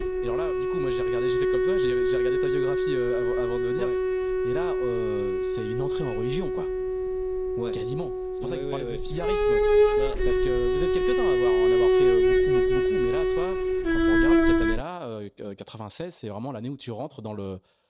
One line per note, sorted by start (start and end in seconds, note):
0.00 9.20 F#4
9.20 10.12 G#4
10.18 13.84 F#4
13.84 14.76 E4